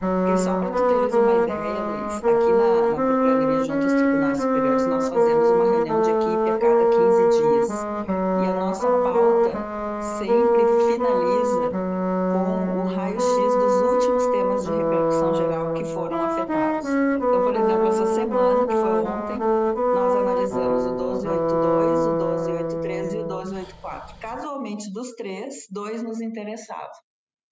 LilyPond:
\new Staff \with { instrumentName = "bassoon" } { \time 4/4 \tempo 4 = 82 fis4 b8 ais8 gis4 ais4 | c'4 cis'4 c'4 ais4 | a4 ais4. gis8 fis4 | b8 ais8 gis4 ais4 b4 |
fis2 b2 | e2 e'8 dis'8 cis'8 b8 | a4 b8 a8 gis8 a8 b4 | b,4 e2. | }